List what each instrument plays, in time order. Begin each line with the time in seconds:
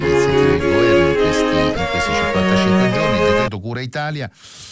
0.00 cello C#3, viola C#4, violin F4 G#4
0.30 viola D#4, violin F#4
0.59 cello C#4, viola F4, violin G#4 C#5
1.14 cello C4, viola D#4, violin D#5
1.74 cello A#3, viola A#4, violin C#5 F5
2.04 cello G#3
2.33 cello F#3, violin D#5
2.89 cello G#3, viola G#4, violin C5